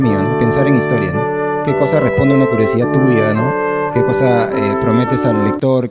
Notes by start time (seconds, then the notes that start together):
0.00 D3 A3 F#4 D5
1.10 F#3 D4 A4
1.66 G3 B4 E5
1.98 C4
2.13 B3
2.25 A3 C4 A4
2.55 G4
2.79 D3 A3 F#4 D5
3.35 F#3 D4 A4 C5
3.93 G3 G4 B4
4.49 C4 E4 A4
5.04 D4 F#4
5.30 C4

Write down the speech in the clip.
mío, ¿no? Pensar en historias, ¿no? ¿Qué cosa responde a una curiosidad tuya, ¿no? ¿Qué cosa eh, prometes al lector?